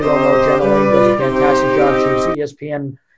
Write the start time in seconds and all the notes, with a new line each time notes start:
0.00 C3 G4 C5 D#5
0.60 G3 B4 D5
0.90 F4
1.17 C3 D#4 G4 C5
1.75 C4 D#5